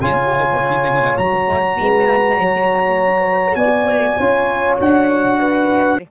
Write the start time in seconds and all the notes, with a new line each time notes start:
0.00 C#3 F4 C#5 G#5
1.17 F#3 F#4 A#5
1.79 G#3 B4
2.38 F#3 C#5
3.55 B3 D5 G#5
4.17 C#4 F4 C#5
4.79 D4 F#4 F#5
5.38 B4